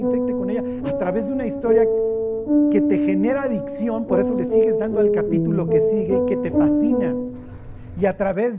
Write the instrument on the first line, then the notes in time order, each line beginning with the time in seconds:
tuba
0.00 B3
0.82 C#4
1.66 A3
2.46 D4
3.26 C#4
4.09 B3
4.49 A3
4.91 G#3
5.27 E3
5.67 A3
6.09 B3
6.53 D4
6.89 B3